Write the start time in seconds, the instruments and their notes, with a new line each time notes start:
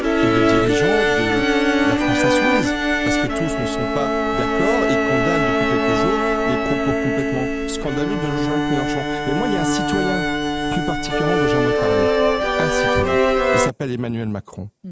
0.00 cello C#4, viola E4, violin A4 E5
0.66 viola D4, cello D4, violin F#5
1.33 cello C#4
1.99 cello B3, violin B4 G5
2.62 cello D4, violin A4 F#5
3.26 cello A3, viola C#4, violin E5
7.85 cello D3, viola D4, violin F#5
11.09 cello D4, viola A4, violin D5
11.76 cello C4
12.39 cello B3, viola G4, violin G5
13.03 cello C4, violin C5 E5
13.37 cello B3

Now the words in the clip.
et de dirigeants de la France insoumise. Parce que tous ne sont pas d'accord et condamnent depuis quelques jours les propos complètement scandaleux de Jean-Luc Mélenchon. Mais moi, il y a un citoyen plus particulièrement dont j'aimerais parler. Un citoyen. Il s'appelle Emmanuel Macron.